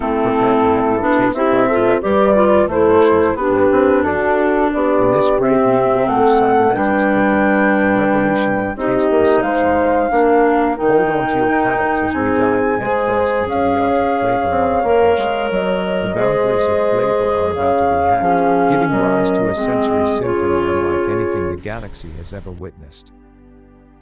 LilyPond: <<
  \new Staff \with { instrumentName = "flute" } { \time 4/4 \tempo 4 = 89 a'2 e''4 d''4 | c''4 b'4 a'4 d''4 | e''4 fis''4 g''2~ | g''4 dis''4 f''2 |
g''2 gis''2 | f''2. dis''4~ | dis''2 f''2 | dis''2 cis''2 | }
  \new Staff \with { instrumentName = "horn" } { \time 4/4 e'2 g'8 a'8 b'4 | a'4 g'4 fis'4 g'4~ | g'4 a'4 b'2~ | b'4 g'4 c''4 ais'4~ |
ais'2 gis'4 c''4 | cis''1 | c''2 cis''4 gis'4 | ais'4 gis'2. | }
  \new Staff \with { instrumentName = "clarinet" } { \time 4/4 c'4. d'8 e'8 f'8 g'8 f'8 | e'4 d'2. | c'2 d'2~ | d'4 dis'2 d'4 |
dis'2. gis'4~ | gis'2 ais'2 | gis'2. cis'4~ | cis'4 c'4 f'2 | }
  \new Staff \with { instrumentName = "bassoon" } { \time 4/4 a4. b8 c'4 g4 | a4 b8 c'8 d'4 b4 | c'4 a4 g2~ | g4 c'8 ais8 gis4 ais4 |
dis4 dis'4 c'4 gis4 | cis'4. c'8 ais8 gis8 fis4 | gis2 cis4 f4 | fis4 gis4 cis2 | }
>>